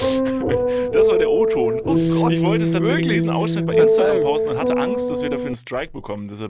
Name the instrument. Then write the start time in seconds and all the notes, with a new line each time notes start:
tuba
0.00 C4
0.47 B3
0.91 A3
1.85 E3
3.70 A3
4.60 B3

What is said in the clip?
Das war der O-Ton. Oh Gott, ich wollte es tatsächlich wirklich? diesen Ausschnitt bei Verzeihung. Instagram posten und hatte Angst, dass wir dafür einen Strike bekommen.